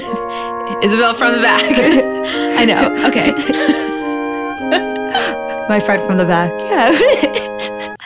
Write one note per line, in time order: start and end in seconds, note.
0.00 1.17 A#3
0.00 1.13 F4
0.00 1.16 A#4
0.00 1.19 C#5
1.16 2.30 C4
1.16 2.31 D#4
1.16 1.73 G#4
1.16 2.31 D#5
1.74 2.28 G4
2.28 3.43 D4
2.28 3.41 F4
2.28 2.86 A#4
2.28 3.44 F5
2.86 3.42 G#4
3.42 3.99 D#4
3.42 3.99 G4
3.42 4.55 A#4
3.42 5.71 G5
3.99 4.56 D4
3.99 4.57 F4
4.57 5.11 C4
4.57 7.96 D#4
4.57 5.14 G#4
5.11 5.67 A#3
5.11 5.67 C#5
5.67 7.96 G#3
5.67 7.94 C5
5.67 7.96 G#5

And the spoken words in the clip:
Isabel from the back. I know. Okay. My friend from the back. Yeah.